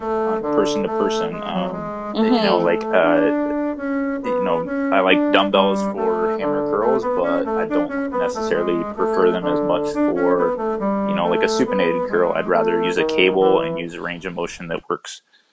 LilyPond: \new Staff \with { instrumentName = "bassoon" } { \time 4/4 \tempo 4 = 139 a4 d4 a4 gis8 fis8 | gis4 a2 d'4~ | d'8. cis'4 b4 cis'4 d'16~ | d'8. g4 a4 d4 a16~ |
a16 b8 cis'8 a8 d'8 cis'8 b8 a8 gis16~ | gis8. a4 d4~ d16 d'8 cis'8 | b8 a8 g4 a4 b4 | gis4 a4 dis4 e4 | }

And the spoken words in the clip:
on person to person. Um, mm-hmm. you know, mm-hmm. like, uh, you know, I like dumbbells for hammer curls, but I don't necessarily prefer them as much for, you know, like a supinated curl. I'd rather use a cable and use a range of motion that works